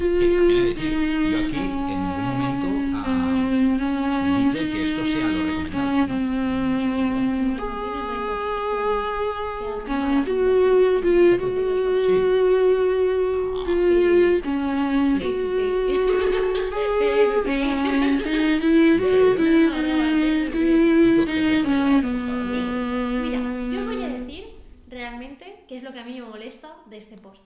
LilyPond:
\new Staff \with { instrumentName = "viola" } { \time 4/4 \tempo 4 = 79 f'4 dis'4 cis'2 | c'4 cis'4 dis'4. cis'8 | c'2 gis'2~ | gis'4 cis'8 fis'4 f'8 fis'4~ |
fis'2 f'4 cis'4 | fis'2 gis'4 cis'4 | dis'8 e'8 fis'8 e'8 dis'4 e'4 | dis'8 cis'8 b2. | }